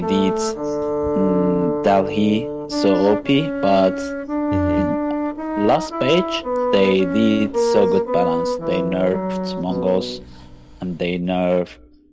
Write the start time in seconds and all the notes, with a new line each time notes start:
0.00 A3
0.54 D3
2.69 D4
3.22 C#4
4.27 D4
5.36 D#4
5.90 E4
6.42 B3
6.95 C#4
7.52 A#3
8.05 B3
8.58 E3
9.11 F#3
9.64 B2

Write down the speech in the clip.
did mm, Delhi so OP, but mm-hmm. last page they did so good balance. They nerfed Mongols and they nerfed